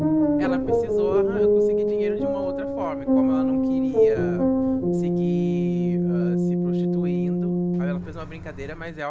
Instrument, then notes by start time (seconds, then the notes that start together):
tuba
0.00 D#4
0.20 D4
0.43 C4
0.68 A#3
0.87 G#3
1.10 G3
1.33 G#3
2.19 C#4
3.06 C4
3.94 A3
4.16 F3
4.38 C4
4.81 F3